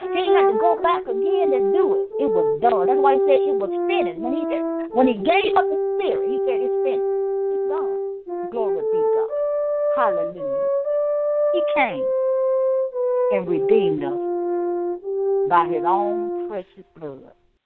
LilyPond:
\new Staff \with { instrumentName = "horn" } { \time 4/4 \tempo 4 = 116 fis'8 g'8 a'8 fis'8 g'2 | a'4 g'2 f'4 | e'4. a'8 g'2~ | g'1 |
f'8 g'8 a'4 d''2 | cis''4 d''2 c''4~ | c''4 b'4 g'4 f'4~ | f'4 g'4 f'2 | }